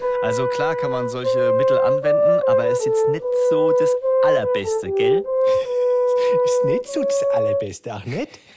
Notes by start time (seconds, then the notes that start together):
0.00 B4
1.22 C5
2.02 D5
2.41 C5
2.61 B4
2.79 A4
3.21 B4
4.01 C5
4.41 B4
4.63 A4
4.83 G4
5.24 C5
5.64 B4
6.85 C#5